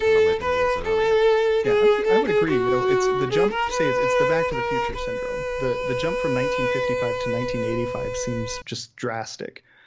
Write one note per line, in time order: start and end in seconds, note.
0.00 0.39 A4
0.40 0.81 B4
0.84 1.64 A4
1.64 2.04 G#4
2.04 2.25 A4
2.26 2.47 G#4
2.48 3.30 F#4
3.30 3.50 G#4
3.50 3.70 A#4
3.70 4.51 B4
4.51 4.92 A#4
4.94 8.62 B4